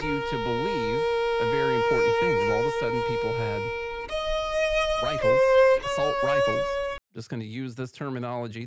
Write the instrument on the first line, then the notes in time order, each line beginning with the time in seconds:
violin
0.00 A#4
4.08 D#5
5.21 C5
5.82 C#5